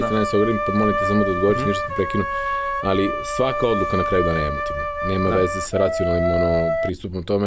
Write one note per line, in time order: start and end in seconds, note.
0.00 1.89 D5
1.89 2.81 C#5
2.81 5.67 D5
5.71 6.89 E5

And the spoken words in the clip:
da. strane se ogradim, pa molim te samo da odgovoriš, mm. ništa te prekinu. Ali svaka odluka na kraju dana je emotivna. Nema da. veze sa racionalnim ono, pristupom tome.